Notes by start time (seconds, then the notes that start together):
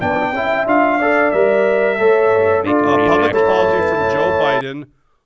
0.00 B3 D4 D5 G5
0.32 C#4 E4 E5
0.66 D4 F4 F5
0.98 A4 D5
1.31 G3 A#4 E5
1.99 A3 A4 C#5
2.62 D4 F4 A4 D5
3.30 A3 E4 C#5 A5
3.78 B4
3.97 C#5